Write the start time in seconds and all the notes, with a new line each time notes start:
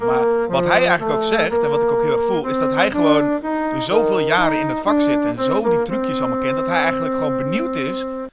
0.00 A#3
0.48 F3
0.99 A3
1.49 A#3
2.42 C4
2.92 D4
3.42 D#4
3.89 D#3
4.36 D#4
4.85 D4
5.37 C4
5.62 A#3
5.88 C4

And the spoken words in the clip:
Maar wat hij eigenlijk ook zegt, en wat ik ook heel erg voel, is dat hij gewoon zoveel jaren in het vak zit en zo die trucjes allemaal kent, dat hij eigenlijk gewoon benieuwd is,